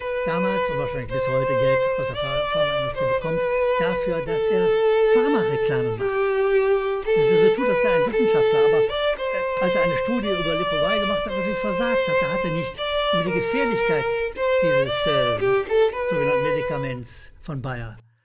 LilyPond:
\new Staff \with { instrumentName = "violin" } { \time 4/4 \tempo 4 = 113 b'2 c''2 | d''4. c''8 b'2 | a'2.~ a'16 g'8.~ | g'4~ g'16 a'4 b'4 a'8.~ |
a'8. d''8 c''2 d''8.~ | d''4~ d''16 c''2~ c''8. | d''4 ais'2 c''4 | d''4 g'8 a'8 b'2 | }